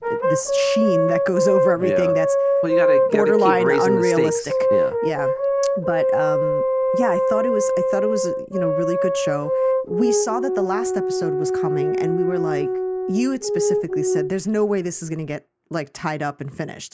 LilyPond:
\new Staff \with { instrumentName = "horn" } { \time 4/4 \tempo 4 = 134 ais'8 c''8 cis''2 c''4 | cis''2 c''4 ais'4~ | ais'2 c''4 ais'8 c''8 | cis''4 c''2.~ |
c''2. cis''4~ | cis''4 c''4 gis'4 fis'4~ | fis'1~ | fis'2 gis'4 fis'4 | }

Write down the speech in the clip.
this sheen that goes over everything. Yeah. That's Well, you Borderline keep raising the unrealistic. Yeah. yeah, but um, yeah, I thought it was I thought it was a you know really good show. We saw that the last episode was coming, and we were like, you had specifically said, "There's no way this is going to get like tied up and finished.